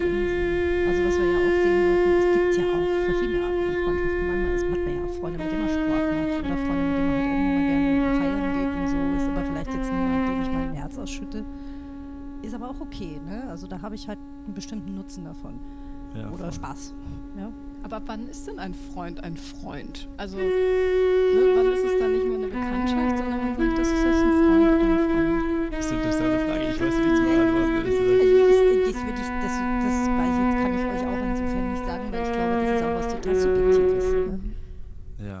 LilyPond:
\new Staff \with { instrumentName = "viola" } { \time 4/4 \tempo 4 = 56 f'1~ | f'4 dis'4 cis'2~ | cis'4 c'4 cis'2~ | cis'1~ |
cis'2. fis'4~ | fis'4 b4 e'2 | dis'4 e'4 fis'4 b4~ | b2 ais4 fis4 | }